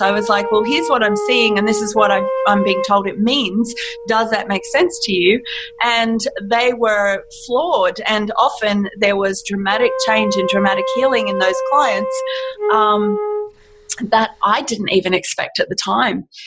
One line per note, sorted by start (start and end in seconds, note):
0.00 0.96 A#4
0.96 1.93 G#4
1.93 2.89 C5
2.89 9.67 A#4
9.70 12.55 C5
12.55 13.52 G#4